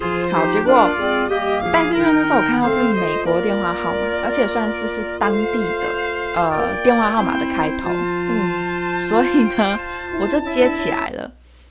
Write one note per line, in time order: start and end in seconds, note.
0.00 0.66 F3
0.00 0.30 F4
0.00 0.30 G#4
0.00 0.65 C5
0.30 0.62 D#4
0.30 0.67 G4
0.62 0.97 A#3
0.62 0.95 D4
0.62 1.29 F4
0.62 1.28 D5
0.97 1.27 G#3
0.97 1.28 C4
1.27 1.59 G3
1.27 1.93 A#3
1.27 1.62 G4
1.27 1.61 D#5
1.61 1.95 F3
1.61 1.93 G#4
1.61 1.93 F5
1.93 2.62 D#3
1.93 2.60 D#4
1.93 2.58 A#4
1.93 2.61 G5
2.61 3.24 A3
2.61 2.93 C4
2.61 3.26 C5
2.61 2.93 F5
2.93 7.17 F4
2.93 3.25 D#5
3.24 5.19 A#3
3.24 5.22 A#4
3.24 5.20 D5
5.20 6.50 A3
5.20 6.50 C5
5.20 6.50 F5
6.50 7.19 A#3
6.50 7.15 D5
6.50 7.84 G5
7.17 7.82 C4
7.17 7.82 E4
7.17 10.43 C5
7.82 9.11 F3
7.82 10.43 F4
7.82 9.45 A5
9.11 10.09 F4
9.45 9.77 G5
9.77 11.06 A5
10.12 10.42 E4
10.42 10.59 C#4
10.42 11.06 E4
10.42 11.06 E5
10.60 10.76 D4
10.76 11.06 C#4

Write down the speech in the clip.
好，结果，但是因为那时候我看到是美国电话号码，而且算是是当地的呃电话号码的开头，嗯，所以呢，我就接起来了。